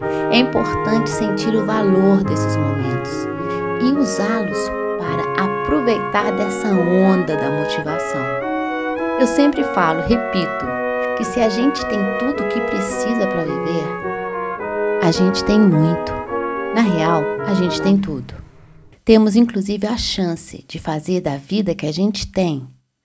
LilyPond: <<
  \new Staff \with { instrumentName = "trumpet" } { \time 4/4 \tempo 4 = 107 ais'1 | gis'2 cis''4 dis''4~ | dis''4 cis''2 fis''4 | dis''4 gis''4 e''4 fis''4 |
gis''4 fis''4 e''4 dis''4 | cis''4 dis''4 e''4 dis''4 | cis''2 b'4 ais'4 | gis'4 cis''4 b'4 ais'4 | }
  \new Staff \with { instrumentName = "horn" } { \time 4/4 g'4 gis'2 g'4 | dis'4 f'8 fis'8 gis'4 ais'4 | gis'2. fis'4~ | fis'4 b'4 cis''4. b'8~ |
b'4 cis''2 b'4 | ais'4 b'2.~ | b'4 ais'4 gis'4 fis'4 | gis'4 f'8 g'8 gis'4. g'8 | }
  \new Staff \with { instrumentName = "trombone" } { \time 4/4 dis'4 f'4 dis'8 cis'16 c'16 cis'4 | c'4 cis'2. | c'4 f'2 cis'4 | b8 cis'8 dis'4 gis'4 fis'4 |
e'4 cis'4 fis'2~ | fis'2 gis'4 fis'4 | gis'4 fis'8 f'8 dis'4 cis'4 | dis'4 cis'4 dis'4 e'8 dis'16 cis'16 | }
  \new Staff \with { instrumentName = "tuba" } { \time 4/4 dis4. d8 dis2 | gis,4 cis8 dis8 f4 fis4 | gis4 cis2 ais4 | b4 gis4 cis'4 dis'4 |
e'4 ais2 b4 | fis4 b8 ais8 gis8 ais8 b4 | f4 fis4 gis4 ais4 | b4 ais4 gis4 cis8 dis8 | }
>>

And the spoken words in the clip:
É importante sentir o valor desses momentos e usá-los para aproveitar dessa onda da motivação. Eu sempre falo, repito, que se a gente tem tudo o que precisa para viver, a gente tem muito. Na real, a gente tem tudo. Temos inclusive a chance de fazer da vida que a gente tem